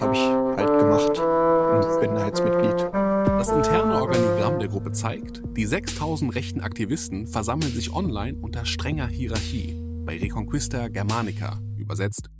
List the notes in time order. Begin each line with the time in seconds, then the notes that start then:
0.00 C3
0.58 D3
1.15 E3
2.31 F3
2.92 G3
3.45 A3
4.06 F3
4.62 A#3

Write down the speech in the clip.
habe ich halt gemacht und, und bin da jetzt Mitglied. Das interne Organigramm der Gruppe zeigt, die 6000 rechten Aktivisten versammeln sich online unter strenger Hierarchie bei Reconquista Germanica, übersetzt